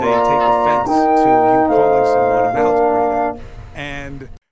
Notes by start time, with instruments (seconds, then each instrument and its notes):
0.00 tuba A#3, trombone F4, horn D5, flute A#5
0.86 tuba D#4, trombone D#4, horn A#4, flute G5
1.68 tuba A3, horn C5, flute F5
2.53 tuba A#3, trombone D4, horn A#4